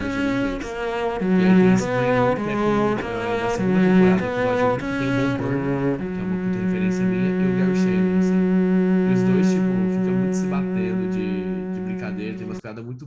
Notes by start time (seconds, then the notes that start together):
0.00 C#4
0.62 A#3
1.20 F#3
1.79 B3
2.36 G#3
3.01 A#3
3.58 F#3
4.19 B3
4.79 C#4
5.39 C#3
5.99 F#3